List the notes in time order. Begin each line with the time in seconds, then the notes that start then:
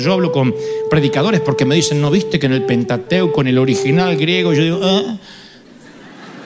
0.00 B4
0.42 A4
2.45 G4
2.83 F#4
3.06 A4
3.45 G4
4.28 A4
4.71 G4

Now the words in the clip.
yo hablo con predicadores porque me dicen, ¿no viste que en el Pentateuco, en el original griego? Yo digo, ¿ah?